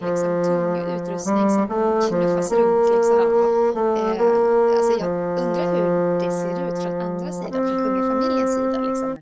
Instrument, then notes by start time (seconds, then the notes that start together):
bassoon
0.00 F3
1.25 G3
1.68 A3
2.09 F3
2.48 A#3
3.73 A3
4.17 A#3
4.99 F3
7.50 C4